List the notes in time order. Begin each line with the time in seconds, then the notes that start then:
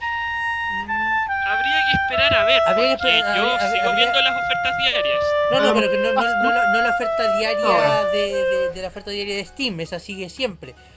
0.00 A#5
0.87 A5
1.27 G5
2.12 E5
2.98 F5
4.91 D5
5.76 C5
6.18 F5
7.00 E5
7.44 D5
8.29 C5